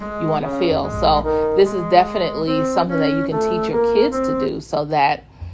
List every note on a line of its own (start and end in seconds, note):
0.00 0.40 G#3
0.40 0.81 C#3
0.82 1.22 G#3
1.22 1.63 D#3
1.63 2.45 G#3
2.45 2.87 C4
2.87 3.28 C#4
3.31 3.71 A3
3.71 4.10 A#3
4.10 4.49 C4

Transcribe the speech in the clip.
you want to feel so this is definitely something that you can teach your kids to do so that